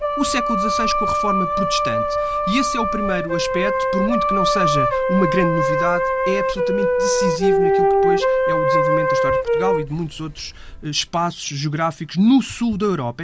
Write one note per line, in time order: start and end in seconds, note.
0.00 3.28 D5
3.28 4.08 C5
4.08 4.91 D5
4.91 6.55 C5
6.55 7.37 B4
7.38 8.20 G4
8.20 9.44 C5
9.44 9.86 A#4